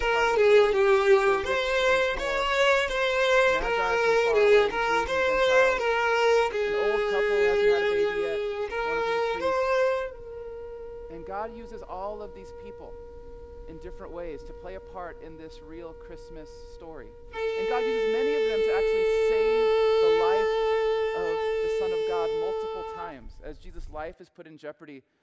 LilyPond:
\new Staff \with { instrumentName = "violin" } { \time 4/4 \tempo 4 = 83 ais'8 gis'8 g'4 c''4 cis''4 | c''4 ais'4 gis'8 ais'8 c''4 | ais'4 gis'2. | ais'4 c''4 ais'2~ |
ais'1~ | ais'1 | a'1~ | a'1 | }